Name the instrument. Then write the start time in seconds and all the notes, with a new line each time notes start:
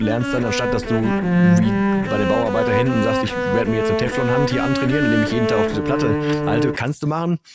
cello
0.01 D4
0.21 C#4
0.42 B3
0.85 A3
1.03 G3
1.22 F3
1.63 G3
2.06 C4
2.47 B3
2.86 C4
3.28 B3
3.65 A3
4.10 B3
4.50 C#4
4.89 D4
5.29 A3
5.72 D3